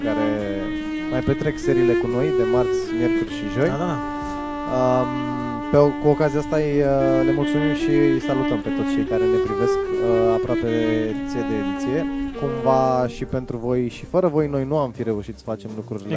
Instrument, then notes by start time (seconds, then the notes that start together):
viola
0.00 D4
0.41 D#4
1.63 F4
2.03 F#4
2.86 E4
3.28 D4
6.99 E4
7.40 D4
7.79 E4
8.21 D4
8.65 C#4
9.06 F#4
9.47 G4
9.85 F#4
10.48 E4
10.66 D#4
11.10 C#4
12.34 A#3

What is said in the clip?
care mai petrec seriile cu noi de marți, miercuri și joi. da, da, da. Um, pe, o- cu ocazia asta îi, uh, le mulțumim și îi salutăm pe toți cei care ne privesc uh, aproape de ediție de ediție. Cumva și pentru voi și fără voi noi nu am fi reușit să facem lucrurile